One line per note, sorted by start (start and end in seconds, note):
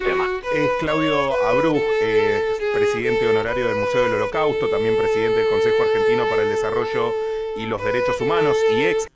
0.00 0.42 F#4
0.42 0.86 B4
0.87 1.30 C#5
1.30 1.73 B4
1.73 2.59 A4
2.59 3.02 G#4
3.03 3.46 A4
3.46 4.31 B4
4.31 7.77 A4
7.78 8.19 B4
8.19 9.05 A4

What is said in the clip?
temas. Es Claudio Abruj, presidente honorario del Museo del Holocausto, también presidente del Consejo Argentino para el Desarrollo y los Derechos Humanos y ex